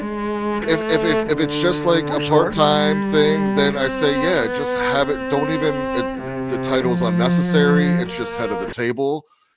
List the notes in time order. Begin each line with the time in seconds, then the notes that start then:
0.00 G#3
0.64 A3
1.26 D3
2.52 G3
3.74 C4
4.35 B3
5.01 C4
6.18 C3
6.83 F3
8.06 A#3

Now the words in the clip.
if if if if it's just like For a part-time thing, then I say yeah, just have it. Don't even uh, it, the title's unnecessary. It's just head of the table.